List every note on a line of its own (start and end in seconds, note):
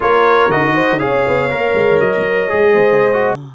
0.00 0.51 A#3
0.00 0.50 F4
0.00 0.74 A#4
0.00 0.51 C#5
0.50 1.01 D#4
0.50 0.99 F#4
0.50 0.99 D#5
0.74 0.99 C5
0.99 1.26 C#4
0.99 1.49 G#4
0.99 2.72 C#5
0.99 1.99 F5
1.27 1.50 B3
1.49 1.74 A#3
1.49 2.49 A#4
1.74 1.99 G#3
1.99 2.49 F#3
1.99 3.35 D#5
2.49 3.35 G#3
2.49 3.11 G#4
2.72 3.35 C5
3.12 3.35 F#4